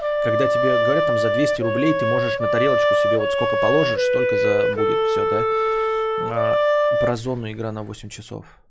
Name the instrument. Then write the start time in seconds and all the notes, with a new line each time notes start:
clarinet
0.00 D5
1.60 C#5
2.39 D5
3.18 C#5
3.96 B4
4.75 A4
6.34 D5